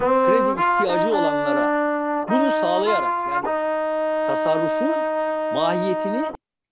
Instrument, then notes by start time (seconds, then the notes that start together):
trombone
0.00 C4
0.56 F4
0.88 D#4
1.12 D4
2.28 D#4
2.86 F4
3.45 D#4